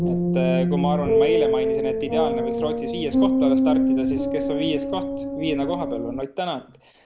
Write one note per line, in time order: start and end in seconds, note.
0.00 1.03 F3
1.06 2.08 A3
2.08 3.12 A#3
3.12 4.15 C4
4.15 6.22 C#4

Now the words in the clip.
Et äh, kui ma arvan, ma eile mainisin, et ideaalne võiks Rootsis viies koht olla startida, siis kes on viies koht, viienda koha peal on Ott Tänak.